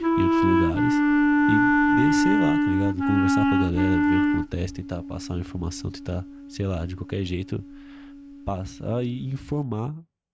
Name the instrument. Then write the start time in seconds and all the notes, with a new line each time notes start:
clarinet
0.00 E4
0.72 D4
2.95 C#4
3.73 D4
4.44 C#4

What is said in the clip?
em outros lugares. E descer lá, tá ligado? Conversar com a galera, ver o que acontece, tentar passar uma informação, tentar, sei lá, de qualquer jeito, passar e informar